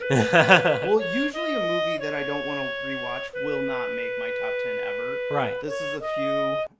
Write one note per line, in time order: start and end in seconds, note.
0.00 0.98 B4
0.98 1.32 C#5
1.33 1.98 D#5
1.98 3.32 C#5
3.33 5.66 B4
5.66 6.00 C#5
6.00 6.67 D#5